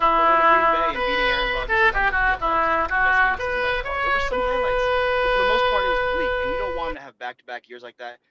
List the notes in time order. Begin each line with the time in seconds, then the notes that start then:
0.00 E4
0.94 B4
1.68 A4
1.93 G4
2.11 F#4
2.40 E4
2.89 F#4
3.38 B4
3.84 C#5
4.31 B4